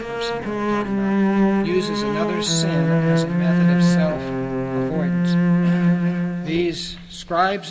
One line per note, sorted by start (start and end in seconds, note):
0.00 0.41 A#3
0.45 0.85 G#3
0.86 1.65 G3
1.65 2.46 G#3
2.47 3.27 E3
3.27 4.08 F3
4.11 4.92 C3
4.92 6.54 F3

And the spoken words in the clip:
person, now we're talking about, uses another's sin as a method of self avoidance. These scribes